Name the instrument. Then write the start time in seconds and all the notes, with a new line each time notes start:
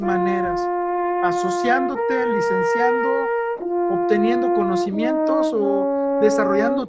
horn
0.01 F4
1.94 A#4
3.60 F4
4.92 D#4
5.53 C#4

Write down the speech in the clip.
maneras, asociándote, licenciando, obteniendo conocimientos o desarrollando